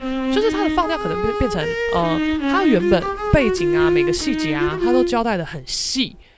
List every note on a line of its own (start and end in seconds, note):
0.00 0.40 C4
0.41 0.81 D#4
0.81 1.61 G#4
1.61 2.01 A#4
2.02 2.39 D#4
2.39 2.58 C#4
2.58 2.78 D#4
2.80 3.00 F4
3.01 3.17 G4
3.17 3.37 G#4
3.40 3.57 F#4
3.57 4.17 F4
4.20 4.59 D#4
4.59 4.69 F4
4.71 4.78 F#4
4.78 5.18 F4